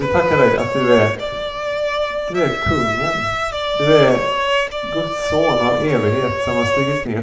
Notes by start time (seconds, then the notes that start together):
0.01 B4
0.58 C#5
1.19 D5
2.34 E5
3.51 D5
4.09 C#5
4.71 D5
5.87 C#5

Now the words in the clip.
vi tackar dig att du är, du är kungen. Du är Guds son av evighet som har stigit ner